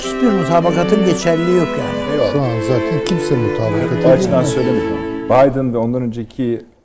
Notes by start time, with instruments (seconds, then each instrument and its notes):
0.00 cello C4, viola C4, violin G4 E5
0.61 cello F#3, violin A4 D5
1.20 cello G#3, viola B3, violin B4 E5
1.80 violin D5
2.39 cello A3, viola E4, violin A4 C5
3.02 cello D3, viola F4, violin B4
3.61 cello E3, viola E4, violin G#4
3.92 viola D4
4.24 cello A2, viola C#4, violin E4 A4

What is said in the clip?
hiçbir mutabakatın geçerliği yok yani. eyvallah. Şu an zaten kimse o mutabakata açıdan girmez. söylemedim ben. Biden ve ondan önceki